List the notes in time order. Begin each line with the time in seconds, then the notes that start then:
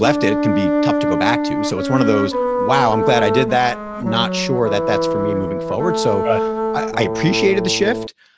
0.00 D4
1.74 C#4
2.30 B3
2.90 A3
3.46 G#3
4.03 F#3
4.62 E3
5.77 A3
6.91 A2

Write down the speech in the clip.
left it it can be tough to go back to so it's one of those wow i'm glad i did that not sure that that's for me moving forward so right. I, I, appreciated the shift